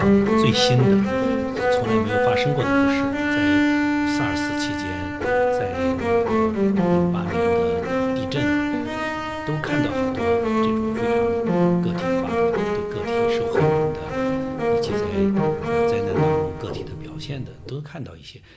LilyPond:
\new Staff \with { instrumentName = "double bass" } { \time 4/4 \tempo 4 = 115 g8 a8 b8 g8 c'4 b8 a8 | b4 cis'4 d'2~ | d'2 b4 c'8 ais8 | a8 g8 f4 ais4 c'4 |
d'4 dis'4. d'8 c'8 ais8 | a4 ais4 f4 c'8 ais8 | gis4 ais4 dis4 c'4 | ais8 gis8 g8 dis8 ais4 dis4 | }